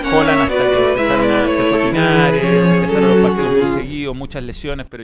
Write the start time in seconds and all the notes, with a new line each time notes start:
0.00 A#3 C#4 C#5 F#5
0.25 E5
0.47 B3 F#4 B4 D5
0.74 A3
0.95 G#3 E4 E5
1.22 D5
1.44 A3 C#5
1.70 A4
1.91 E3 G#4 B4
2.40 F3 C#4 C#5
2.87 F#3 A4
3.13 F#4
3.35 C#3 G#4
3.59 F4